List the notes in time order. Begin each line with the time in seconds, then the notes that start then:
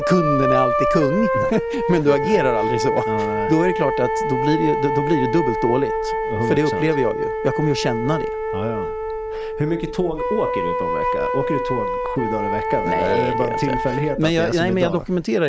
0.00 D5
1.00 C5
1.51 A#4
2.04 A4
10.16 B4
12.17 A4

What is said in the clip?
kunden är alltid kung, men du agerar aldrig så, Ja, då är det klart att då blir det, då, blir det dubbelt dåligt. För det 100%. upplever jag ju. Jag kommer ju att känna det. Ja, ja. Hur mycket tåg åker du på en vecka? Åker du tåg sju dagar i veckan? Nej, eller är det bara en tillfällighet Men jag, nej, men jag dokumenterar